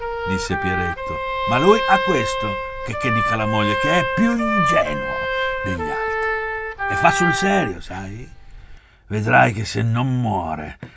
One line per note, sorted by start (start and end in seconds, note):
0.00 0.48 A#4
0.49 0.96 G4
0.96 2.89 C5
2.92 3.38 D5
3.38 4.35 C5
4.38 4.84 D5
4.84 5.78 C5
5.78 6.74 A4
6.78 7.75 G4